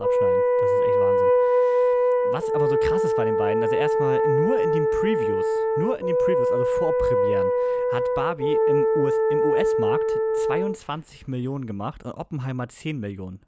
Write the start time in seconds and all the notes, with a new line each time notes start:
0.00 B4
2.39 A4
6.00 B4
8.38 A4